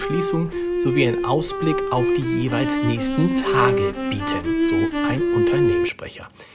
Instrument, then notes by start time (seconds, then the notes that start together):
viola
0.00 G4
0.51 F4
1.48 G4
1.96 F4
2.22 E4
2.48 D4
2.95 C4
3.44 G3
3.93 C4
4.18 D4
4.44 E4
4.91 D4
5.16 F4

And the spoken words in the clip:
Schließungen sowie einen Ausblick auf die jeweils nächsten Tage bieten, so ein Unternehmenssprecher.